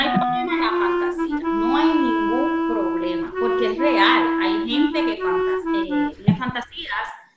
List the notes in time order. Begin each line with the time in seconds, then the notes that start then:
0.00 B3
0.46 E4
0.68 F4
1.14 E4
1.27 D4
1.41 E4
3.32 F#4
3.74 E4
4.67 D4
4.90 E4
5.16 F#4
5.61 E4
5.86 D4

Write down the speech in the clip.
hay problema en la fantasía, no hay ningún problema, porque es real. Hay gente que fantas eh, tiene fantasías